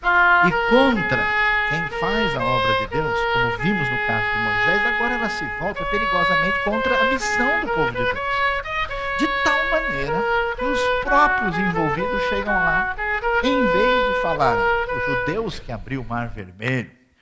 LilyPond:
\new Staff \with { instrumentName = "oboe" } { \time 4/4 \tempo 4 = 125 f'4 ais'4 gis'2 | ais'4 c''4 ais'4. gis'8~ | gis'1 | cis''2 c''4 gis'4 |
ais'8 b'8 cis''4 dis''8 cis''4.~ | cis''4 ais'4 b'4 fis'4 | gis'8 a'8 b'4 fis'4 gis'8 ais'8 | b'2 ais'4 b'4 | }